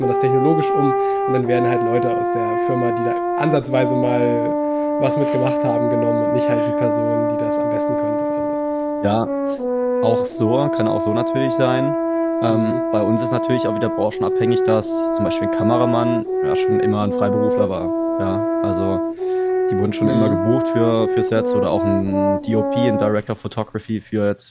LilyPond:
\new Staff \with { instrumentName = "horn" } { \time 4/4 \tempo 4 = 83 g'2 f'2~ | f'4 d'2.~ | d'1~ | d'8. cis'8 b4 e'4.~ e'16~ |
e'2.~ e'8 fis'8~ | fis'8 e'2 fis'4 b8~ | b8 e'2 fis'4 e'8~ | e'4 fis'8 b8 e'8 d'8 cis'4 | }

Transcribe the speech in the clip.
man das technologisch um und dann werden halt Leute aus der Firma, die da ansatzweise mal was mitgemacht haben, genommen und nicht halt die Person, die das am besten könnte oder so. Ja, auch so, kann auch so natürlich sein. Ähm, Mhm. Bei uns ist natürlich auch wieder branchenabhängig, dass zum Beispiel ein Kameramann ja schon immer ein Freiberufler war. Ja, also die wurden schon Mhm. immer gebucht für, für Sets oder auch ein DOP, ein Director of Photography für jetzt